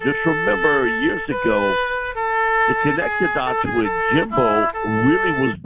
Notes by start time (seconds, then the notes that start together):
0.00 A4
1.30 B4
2.15 A4
2.99 G#4
3.45 A4
3.65 G#4
3.83 A4
4.30 E4
4.73 A4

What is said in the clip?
just remember, years ago, the connect the dots with Jimbo really was